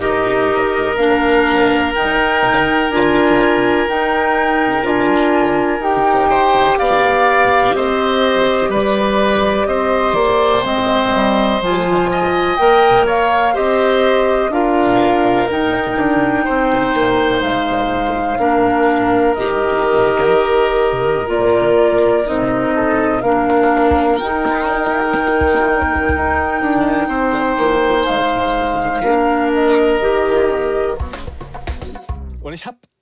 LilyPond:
<<
  \new Staff \with { instrumentName = "flute" } { \time 4/4 \tempo 4 = 62 dis''4 f''4 g''4 gis''4 | g''4 gis''4 g''4 f''4 | dis''4 d''4 dis''8 d''8 dis''4 | gis''4 g''8 f''8 dis''4 f''4 |
g''2 f''2 | dis''2 d''4 dis''4 | f''4 g''2.~ | g''4 f''4. dis''4. | }
  \new Staff \with { instrumentName = "oboe" } { \time 4/4 ais'1~ | ais'2~ ais'8 c''8 d''4 | c''4 b'4 c''2~ | c''8 dis''4 cis''8 c''4 ais'4~ |
ais'4 c''2 ais'4~ | ais'2.~ ais'8 a'8 | ais'1 | c''2 ais'2 | }
  \new Staff \with { instrumentName = "clarinet" } { \time 4/4 g'4 d'4 dis'4 f'4 | dis'4 f'4 g'2~ | g'2. c'4 | f'4 ais'4 g'4 f'4 |
dis'2. d'4 | g'2 f'4 dis'4 | d'4 dis'2.~ | dis'2 d'4 g'4 | }
  \new Staff \with { instrumentName = "bassoon" } { \time 4/4 dis'4 ais4 dis'4 d'4 | dis'4 d'4 dis'4 b4 | c'4 g4 c'8 ais8 gis8 g8 | f4 ais4 c'4 d'4 |
dis'8 d'8 c'8 ais8 gis4 ais4 | dis2 ais4 c'4 | ais4 dis'4 dis4 dis'8 d'8 | c'8 ais8 gis4 ais4 dis4 | }
>>